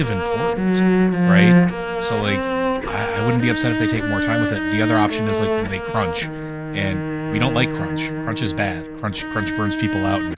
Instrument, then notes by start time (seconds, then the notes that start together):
cello
0.02 A#3
0.57 F#3
1.12 F3
1.69 A#3
2.24 C4
2.85 A#3
3.39 D#4
3.99 D4
4.53 D#4
5.09 A3
5.66 A#3
6.21 D#3
9.18 D#4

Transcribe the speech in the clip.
of important right? So like I, I wouldn't be upset if they take more time with it. The other option is like they crunch and we don't like crunch. Crunch is bad. Crunch crunch burns people out and